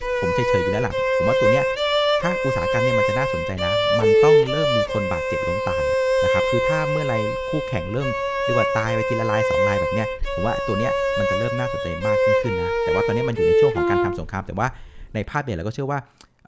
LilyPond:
\new Staff \with { instrumentName = "violin" } { \time 4/4 \tempo 4 = 135 b'2 c''2 | d''4 c''2. | d''4 a'4 d''4 c''4~ | c''1~ |
c''2 cis''2 | c''2. cis''4~ | cis''2. c''4 | ais'2 a'4 f'4 | }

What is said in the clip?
ผมเฉยๆอยู่แล้วล่ะ ผมว่าตัวเนี้ยถ้าอุตสาหกรรมเนี่ยมันจะน่าสนใจนะ มันต้องเริ่มมีคนบาดเจ็บล้มตายอะนะครับ คือถ้าเมื่อไรคู่แข่งเริ่ม เรียกว่าตายไปทีละลาย2ลายแบบเนี้ย ผมว่าตัวเนี้ยมันจะเริ่มน่าสนใจมากยิ่งขึ้นนะ แต่ว่าตอนนี้มันอยู่ในช่วงของการทำสงคราม แต่ว่า ในภาพใหญ่เราก็เชื่อว่า